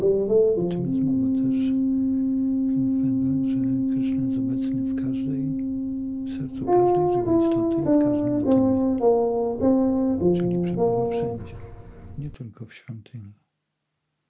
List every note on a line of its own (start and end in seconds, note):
0.00 0.28 G3
0.28 0.56 A3
0.56 0.84 F3
0.84 6.67 C4
6.67 7.25 F4
7.26 7.84 E4
7.85 8.43 D4
8.45 9.00 C4
9.00 9.58 A#3
9.60 10.18 C4
10.20 10.76 F3
10.76 11.35 A#3